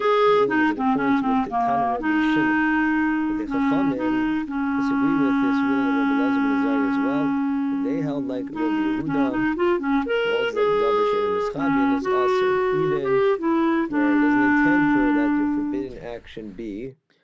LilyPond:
\new Staff \with { instrumentName = "clarinet" } { \time 4/4 \tempo 4 = 121 gis'4 dis'8 c'8 cis'8 c'8 ais4 | dis'2. cis'4 | dis'4 cis'2.~ | cis'1~ |
cis'4~ cis'16 dis'4 cis'8 dis'8 f'8 cis'16~ | cis'16 ais'4 gis'2 cis'8.~ | cis'16 fis'2 g'8. e'4 | d'1 | }